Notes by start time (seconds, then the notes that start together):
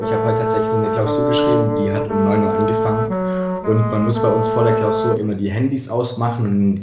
0.00 A3
1.03 D3
2.07 A3
3.08 F#3
3.62 G#3
4.13 A3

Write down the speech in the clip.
Ich habe heute tatsächlich eine Klausur geschrieben, die hat um 9 Uhr angefangen und man muss bei uns vor der Klausur immer die Handys ausmachen und in die